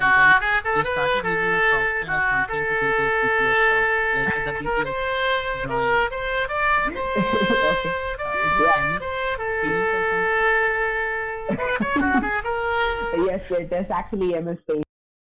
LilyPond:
\new Staff \with { instrumentName = "oboe" } { \time 4/4 \tempo 4 = 145 fis'4 gis'8 a'8 b'4 a'4~ | a'4 fis'4 a'2~ | a'2.~ a'16 ais'8 c''16~ | c''4.~ c''16 ais'4 c''4 d''16~ |
d''8. c''2. d''16~ | d''4.~ d''16 c''4 a'4~ a'16~ | a'1 | b'8 cis''8 fis'8 gis'8 ais'2 | }